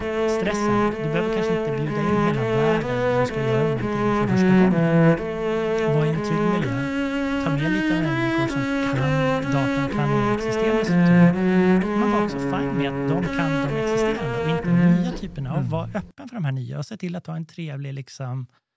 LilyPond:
\new Staff \with { instrumentName = "cello" } { \time 4/4 \tempo 4 = 127 a4 gis4 a2 | gis4 a4 b4 a4 | gis4 fis4 e4 a4~ | a4 gis4 cis'2 |
dis'4 e'4 cis'4 c'4 | cis'4 gis4 a4 f4 | fis4 gis4 cis2 | cis'4 a4 ais4 f4 | }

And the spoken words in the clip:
stressen. Du behöver kanske inte bjuda in hela världen när du ska göra någonting för första gången. Var i en trygg miljö. Ta med lite människor som kan datan, kan era existerande strukturer. Men var också fine med att de kan de existerande och inte de nya typerna. Och Mm. var öppen för de här nya och se till att ha en trevlig liksom,